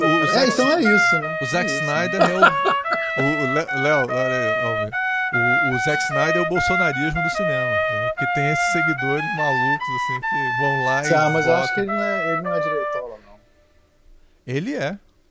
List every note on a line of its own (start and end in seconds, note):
0.00 0.40 D#5
0.41 0.57 C#5
0.57 0.78 D#5
0.83 1.21 F5
1.21 2.43 D#5
2.44 2.84 C#5
2.84 3.65 E5
3.66 4.07 F#5
4.08 4.90 D#5
4.91 5.32 F#5
5.32 5.71 F5
5.71 6.10 F#5
6.10 6.51 D#5
6.54 6.92 F5
6.92 7.12 F#5
7.14 7.34 F5
7.34 8.16 D#5
8.16 8.97 F5
8.97 9.17 F#5
9.17 9.38 G#5
9.38 9.78 A5
9.79 10.20 B5
10.22 11.03 A5
11.03 11.85 F#5
11.87 12.44 E5
12.44 13.05 D5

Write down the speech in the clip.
O, o É, É, Zack, então é isso, né? o Zack É isso. Snyder é o. Léo, olha aí, Almir. O, o Zack Snyder é o bolsonarismo do cinema, entendeu? Porque tem esses seguidores malucos, assim, que vão lá e. Ah, mas eu votam. acho que ele não é, ele não é direitola, não. Ele é.